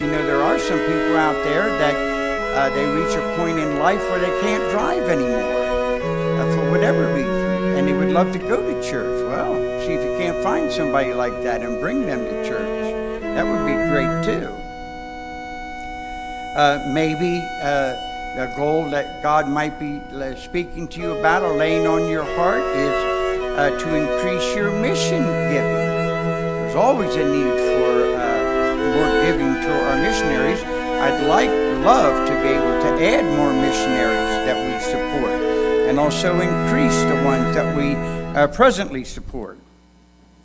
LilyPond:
<<
  \new Staff \with { instrumentName = "violin" } { \time 4/4 \tempo 4 = 50 e''1 | dis''4 cis''2 dis''4~ | dis''2. e''4 | fis''1~ |
fis''4. dis''4 e''4 dis''8~ | dis''8 e''2 dis''4 e''8 | fis''8 g''4 fis''4 e''4 fis''8~ | fis''2 e''2 | }
  \new Staff \with { instrumentName = "violin" } { \time 4/4 b'4 cis''4 b'4 cis''4 | b'2 ais'4 b'4~ | b'1~ | b'1~ |
b'2~ b'8 cis''4 b'8~ | b'2. a'8 g'8 | a'8 b'4. a'8 g'4 c''8~ | c''4 b'8 a'8 gis'2 | }
  \new Staff \with { instrumentName = "viola" } { \time 4/4 gis'2. fis'4~ | fis'4 gis'4 fis'2~ | fis'2. e'4 | dis'1~ |
dis'4. gis'4 fis'4.~ | fis'8 gis'2 fis'4 e'8~ | e'4. dis'4 e'4.~ | e'4 dis'4 b2 | }
  \new Staff \with { instrumentName = "cello" } { \time 4/4 e'8 dis'8 cis'4 gis4 ais4 | b4 e4 fis4 b,4~ | b,2 a4 gis8 e8 | b1~ |
b2~ b8 ais4 b8~ | b8 e2 b4 c'8~ | c'8 b8 a8 b8 c'4 b8 a8~ | a4 b4 e2 | }
>>